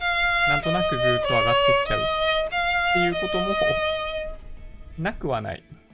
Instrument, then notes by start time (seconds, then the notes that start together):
violin
0.00 F5
0.62 D#5
1.24 C#5
1.85 D#5
2.51 F5
3.11 D#5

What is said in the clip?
なんとなくずっと上がっていっちゃうっていうこともなくはない